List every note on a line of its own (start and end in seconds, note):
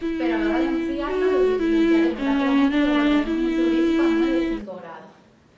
0.01 1.07 E4
1.07 1.59 F#4
1.59 2.13 E4
2.18 2.70 C#4
2.70 3.24 D4
3.26 4.61 E4